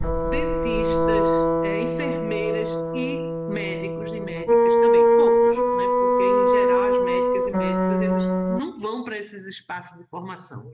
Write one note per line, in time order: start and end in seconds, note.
0.02 4.46 E3
4.46 5.54 A#3
5.54 7.48 B3
7.52 8.60 F#3